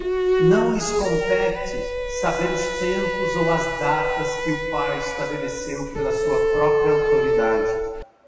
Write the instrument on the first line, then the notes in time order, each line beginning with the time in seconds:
viola
0.00 F#4
0.79 G#4
1.04 A#4
1.54 B4
5.94 A4